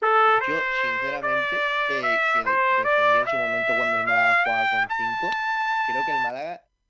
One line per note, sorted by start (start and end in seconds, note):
0.02 0.40 A4
0.40 1.21 C5
1.22 2.02 D5
2.02 2.42 E5
2.45 2.83 C5
2.83 3.24 D5
3.25 4.06 E5
4.06 4.45 F5
4.45 4.85 G5
4.89 6.30 A5